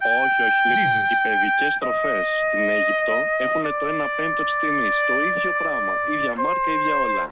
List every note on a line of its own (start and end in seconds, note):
0.00 1.81 G5
1.81 3.63 D#5
3.63 6.36 D5
6.37 7.28 C5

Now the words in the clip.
Όχι, όχι. Λοιπόν, Jesus. οι παιδικές τροφές στην Αίγυπτο έχουν το 1 πέμπτο της τιμής. Το ίδιο πράγμα. ίδια μάρκα, ίδια όλα.